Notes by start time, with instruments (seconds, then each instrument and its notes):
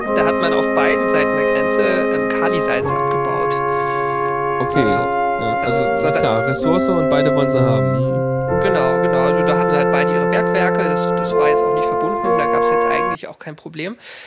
0.00 tuba G#3, trombone C4, trumpet D#5
0.07 horn G#4
2.82 tuba C#3, trombone F4, trumpet C#5
4.74 tuba C#4, trumpet F5
5.65 tuba A#3, trombone G4, horn C#5
6.57 tuba C4, horn C5, trumpet E5
7.54 tuba C3
8.02 trumpet F5
8.47 tuba F3, trombone A4
11.28 tuba A3, trombone F4
12.22 tuba A#3, horn A#4, trumpet C#5